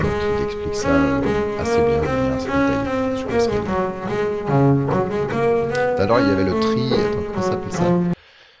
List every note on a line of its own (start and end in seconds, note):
0.01 0.82 G#3
0.82 1.22 C#4
1.24 1.63 G#3
1.63 2.03 A#3
2.05 2.46 C4
2.47 2.85 C#4
2.85 3.26 C4
3.30 3.47 A#3
3.47 3.66 G#3
3.66 4.07 F#3
4.08 4.48 G#3
4.48 4.89 C#3
4.91 5.09 F#3
5.09 5.30 G#3
5.31 5.70 A#3
5.70 6.11 B3
6.11 6.50 C#4
6.50 6.91 A3
6.94 7.34 G#3
7.34 7.75 F#3
7.77 8.14 F3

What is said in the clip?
Et donc il explique ça assez bien, de manière assez détaillée. Je vous laisserai lire. D'abord, il y avait le tri. Attends, comment ça s'appelle ça?